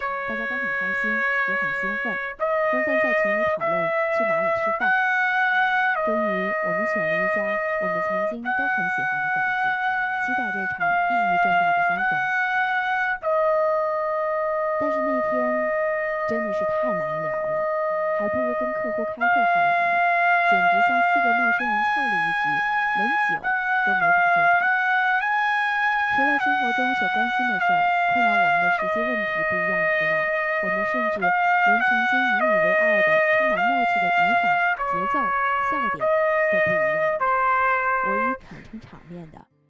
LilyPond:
\new Staff \with { instrumentName = "trumpet" } { \time 4/4 \tempo 4 = 50 cis''2 dis''4 e''4 | fis''4 dis''2 fis''4~ | fis''4 f''4 fis''4 dis''4~ | dis''1 |
f''2 gis''4. fis''8 | f''8 fis''8 gis''4 fis''4 f''4 | dis''2 f''8 fis''8 dis''4 | f''4 cis''4 dis''4 c''4 | }